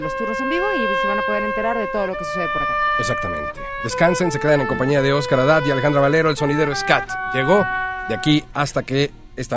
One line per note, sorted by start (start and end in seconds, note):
0.00 2.12 C5
2.12 3.53 D5
3.56 3.89 C#5
3.89 4.22 B4
4.22 4.92 A4
4.94 6.35 B4
6.37 6.70 A4
6.70 7.06 G4
7.07 8.48 F#4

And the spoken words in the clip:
los turnos en vivo y se van a poder enterar de todo lo que sucede por acá. Exactamente. Descansen, se quedan en compañía de Óscar Haddad y Alejandra Valero, el sonidero Scat. Llegó de aquí hasta que esta